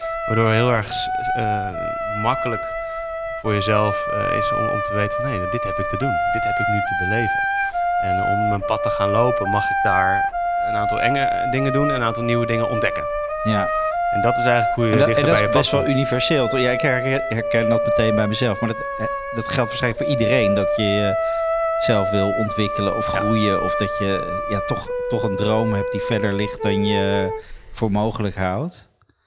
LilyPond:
\new Staff \with { instrumentName = "flute" } { \time 4/4 \tempo 4 = 70 e''4 fis''4 e''2 | d''2. f''4 | g''4 f''4 d''4 g''4 | f''4. dis''8 d''4. dis''8~ |
dis''16 f''4 d''4 e''4.~ e''16~ | e''16 d''4 cis''2 d''8.~ | d''16 e''2 d''4.~ d''16~ | d''4 b'2 a'4 | }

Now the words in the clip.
Waardoor heel erg eh, makkelijk voor jezelf eh, is om, om te weten van... hé, dit heb ik te doen. Dit heb ik nu te beleven. En om mijn pad te gaan lopen mag ik daar een aantal enge dingen doen... en een aantal nieuwe dingen ontdekken. Ja. En dat is eigenlijk hoe je En dat, dichter en dat bij is je pad best wel universeel. toch? Ja, ik herken, herken dat meteen bij mezelf. Maar dat, dat geldt waarschijnlijk voor iedereen. Dat je jezelf wil ontwikkelen of Ja. groeien. Of dat je ja, toch, toch een droom hebt die verder ligt dan je voor mogelijk houdt.